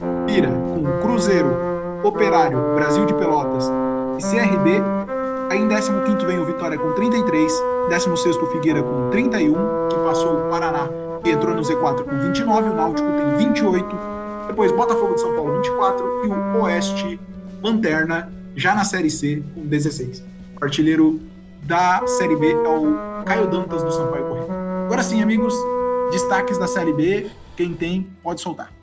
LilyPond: \new Staff \with { instrumentName = "bassoon" } { \time 4/4 \tempo 4 = 71 f,4 f4. e8 d4 | c4 g4 c'2 | b2~ b16 b,4 e8.~ | e4~ e16 a8 b8 cis'8 a8 d'8.~ |
d'16 gis4 ais4 b4 g8.~ | g16 fis2.~ fis8.~ | fis2 b8 ais8 gis8 fis8 | e4 fis4 b2 | }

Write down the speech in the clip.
Pira com Cruzeiro, Operário, Brasil de Pelotas e CRB. Aí em 15 vem o Vitória com 33, 16 o Figueira com 31, que passou o Paraná e entrou no Z4 com 29, o Náutico tem 28, depois Botafogo de São Paulo 24 e o Oeste Lanterna já na Série C com 16. O artilheiro da Série B é o Caio Dantas do Sampaio Correia. Agora sim, amigos, destaques da Série B, quem tem pode soltar.